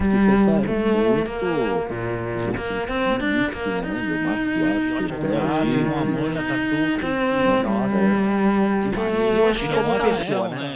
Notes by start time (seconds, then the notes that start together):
0.00 G3
0.66 A3
1.26 A#3
1.90 A#2
2.56 A#3
2.88 C4
3.19 D4
3.53 A#3
3.83 D#4
5.09 D#3
6.35 D#4
7.02 C4
7.65 G3
8.95 A3
9.56 A#3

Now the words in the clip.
Porque o pessoal é muito gente finíssima, né? Meu Sim, Márcio Duarte, Ousado e um amor na tatu que. que Né? Nossa, demais. que E eu acho que chamou a essa atenção, é- né?